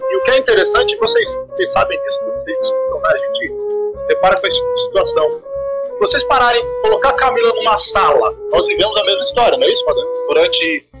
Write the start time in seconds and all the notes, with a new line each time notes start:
0.00 C5
0.49 G#4
0.97 A#4
1.23 C5
1.48 C#5
2.46 C5
2.95 C#5
3.46 G#4
3.93 C#5
4.42 B4
4.90 A#4
5.42 C#5
5.89 B4
7.86 A4
8.36 G#4
8.85 C#5
9.35 B4